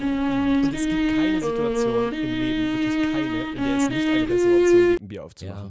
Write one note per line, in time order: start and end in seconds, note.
0.00 0.71 C#4
0.73 1.41 D#4
1.41 2.11 A#3
2.11 3.54 D#4
3.57 3.90 C#4
3.90 4.26 D#4
4.28 4.97 F4